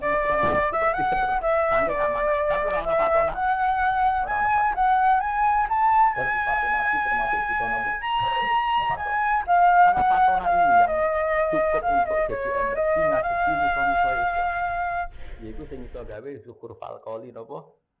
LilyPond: \new Staff \with { instrumentName = "flute" } { \time 4/4 \tempo 4 = 127 d''4. e''8 fis''4 e''4 | d''2 e''4 fis''4~ | fis''4 gis''4 fis''4 gis''4 | a''4 gis''2.~ |
gis''4 ais''2 gis''4 | f''4 fis''4 f''4 dis''4~ | dis''4 f''8 dis''8 cis''4 dis''4 | f''1 | }